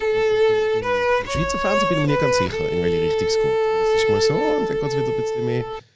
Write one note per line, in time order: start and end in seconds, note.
0.00 0.82 A4
0.82 1.23 B4
1.26 2.07 C#5
2.07 2.48 B4
2.51 5.80 A4